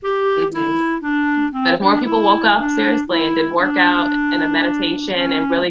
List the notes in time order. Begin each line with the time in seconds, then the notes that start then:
0.02 G4
0.52 E4
1.01 D4
1.52 C4
1.81 D4
2.03 E4
2.58 D4
3.07 E4
3.58 D4
5.14 C#4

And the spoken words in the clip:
Mm-hmm. But if more people woke up seriously and did workout and a meditation and really